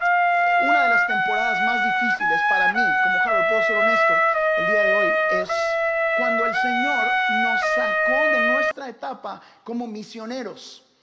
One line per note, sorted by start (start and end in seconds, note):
0.00 1.08 F5
1.08 2.17 F#5
2.18 2.73 G#5
2.74 3.27 F#5
3.27 4.34 E5
4.34 5.43 D#5
5.48 6.53 E5
6.53 7.62 F#5
7.62 8.71 D#5